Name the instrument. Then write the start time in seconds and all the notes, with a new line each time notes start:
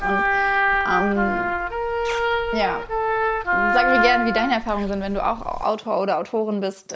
oboe
0.00 G4
1.15 F4
1.70 A#4
2.88 A4
3.45 F4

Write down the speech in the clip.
Und ähm, ja, sag mir gerne, wie deine Erfahrungen sind, wenn du auch Autor oder Autorin bist.